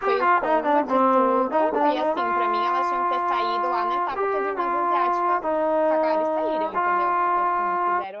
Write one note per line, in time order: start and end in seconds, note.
0.01 0.20 G4
0.20 0.42 F4
0.43 0.63 D#4
0.63 0.85 D4
0.89 1.51 C4
1.51 1.72 D#4
1.74 1.95 D4
1.95 2.16 D#4
2.16 4.12 F4
4.16 4.57 G4
4.57 5.42 F4
5.42 6.72 D#4
6.74 8.04 F4